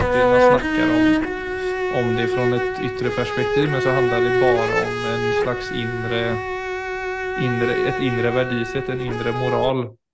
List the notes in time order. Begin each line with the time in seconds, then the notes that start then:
0.00 B3
0.61 D#4
1.24 F#4
3.04 G#4
3.66 F#4
4.55 G#4
4.68 A4
4.83 G#4
5.44 F#4
9.10 G#4